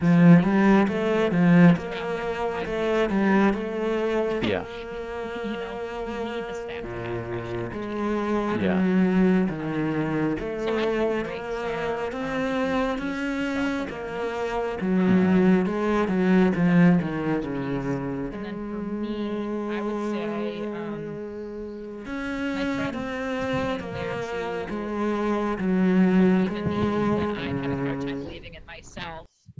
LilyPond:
\new Staff \with { instrumentName = "cello" } { \time 4/4 \tempo 4 = 68 f8 g8 a8 f8 ais4 a8 g8 | a4 ais2~ ais8. ais,16~ | ais,8. gis4 fis4 dis4 a16~ | a8. ais4 c'4 cis'4 ais16~ |
ais8. fis4 gis8 fis8 f8 dis8 cis16~ | cis8. gis2.~ gis16~ | gis4 cis'4 c'4 ais4 | gis4 fis4 gis4 cis4 | }